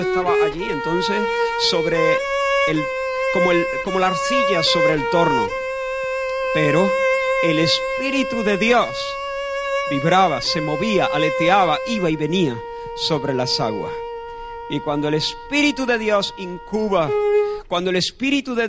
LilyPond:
\new Staff \with { instrumentName = "violin" } { \time 4/4 \tempo 4 = 109 fis'8 gis'8 ais'2~ ais'8 c''8 | cis''4 c''2 cis''4~ | cis''8 c''8 ais'4 c''2~ | c''1 |
cis''2. c''4~ | c''2 ais'2~ | ais'1~ | ais'2. gis'4 | }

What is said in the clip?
estaba allí, entonces, sobre el, como, el, como la arcilla sobre el torno. Pero el Espíritu de Dios vibraba, se movía, aleteaba, iba y venía sobre las aguas. Y cuando el Espíritu de Dios incuba cuando el Espíritu de